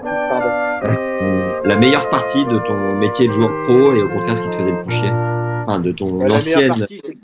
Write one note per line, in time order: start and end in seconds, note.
0.00 0.81 B3
0.00 0.80 D4
0.00 0.80 D5
0.00 0.40 G5
0.40 0.81 F5
0.80 1.21 C4
0.80 1.61 G4
0.80 2.42 C5
0.80 1.62 D#5
1.21 1.61 A#3
1.61 2.42 A3
1.61 3.24 F4
1.61 2.03 F5
2.03 2.44 D#5
2.42 3.23 A#3
2.42 4.05 A#4
2.42 3.26 D5
3.23 4.04 D#3
3.23 4.07 G4
3.23 4.88 C5
4.06 4.86 F3
4.06 4.45 F4
4.06 4.86 A4
4.45 4.85 D#4
4.86 5.67 A#2
4.86 5.71 D4
4.86 5.67 F4
4.86 5.69 A#4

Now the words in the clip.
Pardon. La meilleure partie de ton métier de joueur pro et au contraire ce qui te faisait le plus chier Enfin, de ton ouais, ancienne. La partie,